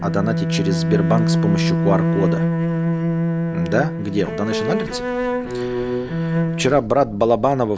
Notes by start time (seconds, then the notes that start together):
0.00 E3
4.27 A3
4.89 B3
5.45 B2
6.09 E3